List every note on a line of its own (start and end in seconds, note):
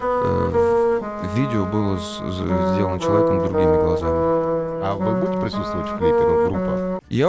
0.00 0.50 B3
0.52 1.00 A#3
1.00 2.47 G#3
2.47 2.97 F#3
2.99 3.49 E3
3.51 4.00 D#3
4.00 4.98 E3
4.98 5.48 F#3
5.52 6.00 G#3
6.00 6.50 A#3
6.52 6.99 F#3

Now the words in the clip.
э, видео было сделано человеком другими глазами. А вы будете присутствовать в клипе, ну, группа? Я